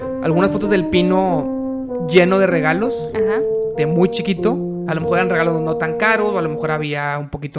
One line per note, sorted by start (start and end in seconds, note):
0.00 0.30 C4
0.30 0.62 D4
0.64 0.93 D#4
0.93 1.24 D4
1.27 1.88 C4
1.88 2.49 B3
2.49 2.81 C4
2.81 3.12 A#3
3.12 3.73 A3
3.73 4.36 A#3
4.37 4.99 F3
5.00 6.84 A#3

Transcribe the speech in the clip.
algunas fotos del pino lleno de regalos. Ajá. de muy chiquito. A lo mejor eran regalos no tan caros, o a lo mejor había un poquito